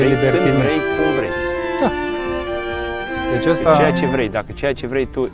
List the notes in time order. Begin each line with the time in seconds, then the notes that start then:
0.00 D4 A4 D5 F5
0.62 E4 G4 G5
0.94 C5
1.23 F4 A5
1.54 E4
1.85 D4 D5
2.16 C4
2.46 A#3 G5
3.07 C4 E4 C5
3.65 F3 C4 A5